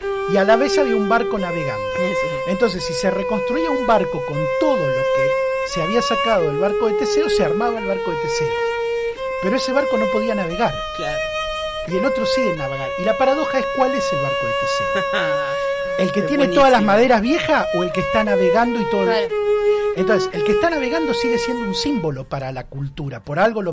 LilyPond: \new Staff \with { instrumentName = "violin" } { \time 4/4 \tempo 4 = 87 g'2 c''2 | b'2~ b'16 c''4.~ c''16~ | c''16 cis''4 gis'2 ais'8.~ | ais'4~ ais'16 c''2 dis''8.~ |
dis''4~ dis''16 c''4 cis''4.~ cis''16~ | cis''1~ | cis''4 dis''4 cis''8 b'8 ais'4 | gis'4 fis'8 gis'8 ais'2 | }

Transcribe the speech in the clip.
Y a la vez había un barco navegando. Eso. Entonces, si se reconstruía un barco con todo lo que se había sacado del barco de Teseo, se armaba el barco de Teseo. Pero ese barco no podía navegar. Claro. Y el otro sigue en navegar. Y la paradoja es cuál es el barco de Teseo. ¿El que Es tiene todas las maderas viejas o el que está navegando y todo el- Claro. Entonces, el que está navegando sigue siendo un símbolo para la cultura, por algo lo